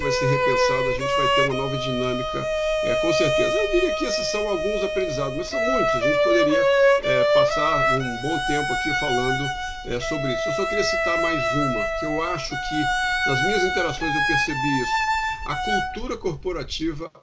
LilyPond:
\new Staff \with { instrumentName = "violin" } { \time 4/4 \tempo 4 = 120 b'2 cis''4 dis''4~ | dis''1~ | dis''2. e''4 | d''4 cis''4 d''4 e''4 |
fis''1 | e''1~ | e''4 fis''2. | gis''4 a''2 fis''4 | }